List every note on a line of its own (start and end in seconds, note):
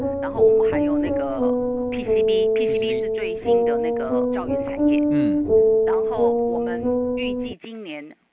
0.00 0.34 C#4
0.37 0.71 A3
0.71 1.05 D4
1.06 1.38 C#4
1.38 2.05 B3
2.05 3.42 A3
3.44 4.09 A#3
4.09 4.43 B3
4.48 4.76 C#4
4.76 5.45 D4
5.48 6.15 A3
6.15 6.82 A#3
6.82 7.50 B3